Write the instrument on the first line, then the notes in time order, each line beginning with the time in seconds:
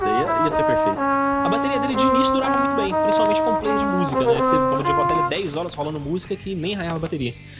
trombone
0.00 F#4
0.26 E4
0.51 D#4
0.96 C#4
1.94 C4
2.43 C#4
2.90 D#4
3.63 C#4
4.13 C4
4.23 A#3
4.36 C4
4.84 F4